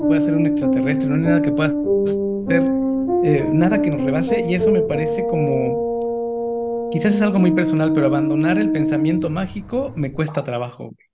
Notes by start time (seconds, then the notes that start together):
0.00 D4
0.61 C4
1.24 D4
1.84 G3
2.47 C4
3.07 F4
3.38 D#4
3.70 D4
3.97 C4
4.27 A#3
4.58 A3
4.93 A#3
7.37 D#4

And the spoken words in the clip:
pueda ser un extraterrestre, no hay nada que pueda ser eh, nada que nos rebase y eso me parece como, quizás es algo muy personal, pero abandonar el pensamiento mágico me cuesta trabajo.